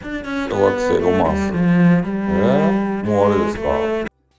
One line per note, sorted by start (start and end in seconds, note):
0.02 0.24 D4
0.24 0.50 C#4
0.51 1.00 B3
1.00 1.25 A3
1.27 1.53 G3
1.53 2.03 F3
2.03 3.04 G3
3.04 3.55 G#3
3.56 4.07 A3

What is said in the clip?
小学生ロマンス。え？ー、もうあれですか？